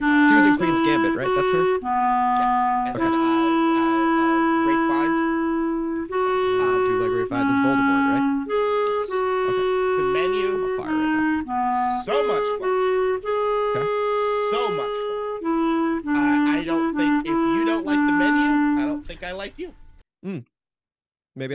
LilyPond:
\new Staff \with { instrumentName = "clarinet" } { \time 4/4 \tempo 4 = 101 d'4 e'4 fis'4 b4~ | b4 e'2.~ | e'2~ e'16 fis'4.~ fis'16~ | fis'16 cis'2 gis'4 fis'8.~ |
fis'2~ fis'16 dis'4 b8.~ | b16 gis'4 fis'4 gis'4.~ gis'16~ | gis'2 e'4 d'4 | e'8 d'8 e'4 d'2 | }